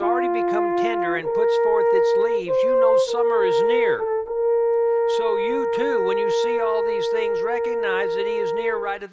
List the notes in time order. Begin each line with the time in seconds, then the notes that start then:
0.00 F4
1.23 A#4
2.46 C5
3.08 A#4
3.99 A4
4.26 A#4